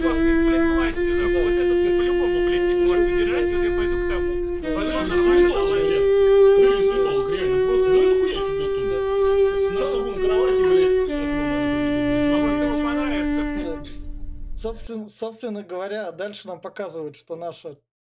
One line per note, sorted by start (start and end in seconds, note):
0.00 0.92 E4
0.94 4.62 F4
4.62 5.09 D#4
5.09 5.53 F4
5.53 7.38 G4
7.38 8.30 F#4
8.35 10.17 G4
10.17 11.07 F#4
11.07 13.84 D4